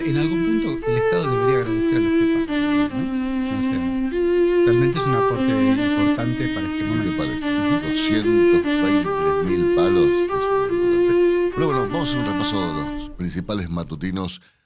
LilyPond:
\new Staff \with { instrumentName = "viola" } { \time 4/4 \tempo 4 = 146 e'2 a'4 g'4 | e'2 d'4 c'4~ | c'2 f'2 | g'4 c'4 d'4 dis'4~ |
dis'2 d'4 dis'4 | f'4 d'4 g'4 f'4~ | f'4 g'4 f'2 | fis'8 g'8 d'2. | }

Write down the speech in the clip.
en algún punto el Estado debería agradecer a los que pagan también, ¿no? O sea, realmente es un aporte importante para este ¿Qué momento. te parece? Ujú. 223 mil palos es un número importante. Pero bueno, vamos a hacer un repaso de los principales matutinos